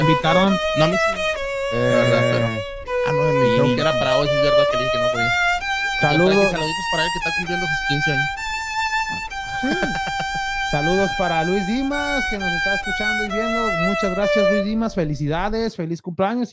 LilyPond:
\new Staff \with { instrumentName = "violin" } { \time 4/4 \tempo 4 = 131 b'8 cis''8 dis''4 e''8 dis''8 cis''4~ | cis''2~ cis''16 b'4.~ b'16~ | b'16 dis''4 d''4 dis''4 f''8.~ | f''16 g''4. gis''8 ais''4. gis''16~ |
gis''16 g''2 a''4.~ a''16~ | a''16 g''2.~ g''8.~ | g''2 fis''4 g''4 | fis''4 e''2 d''4 | }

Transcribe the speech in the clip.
invitaron. No, a mí sí me invitaron. eh, verdad, pero- Ah, no, me Sí, dijeron que era para hoy, sí es verdad que le dije que no podía. Saludos. Saluditos para él que está cumpliendo sus 15 años. Saludos para Luis Dimas, que nos está escuchando y viendo. Muchas gracias, Luis Dimas. Felicidades, feliz cumpleaños.